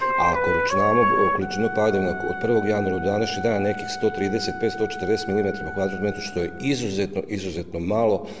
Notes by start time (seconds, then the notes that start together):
0.00 C5
0.34 B4
0.69 C#5
1.40 F#5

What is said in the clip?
a ako računamo količinu padavina od 1. januara do današnje dana nekih 135-140 mm po kvadratnom metru, što je izuzetno, izuzetno malo